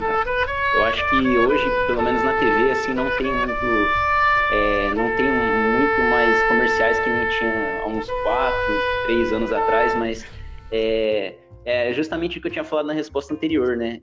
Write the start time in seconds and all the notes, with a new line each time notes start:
0.00 A4
0.25 B4
0.46 C#5
0.97 D5
1.23 C#5
1.48 B4
1.97 A4
2.95 B4
3.23 C#5
3.47 D5
4.95 A4
8.07 B4
9.55 A4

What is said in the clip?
cara. Eu acho que hoje, pelo menos na TV, assim, não tem muito, é, não tem muito mais comerciais que nem tinha há uns quatro, três anos atrás, mas é, é justamente o que eu tinha falado na resposta anterior, né?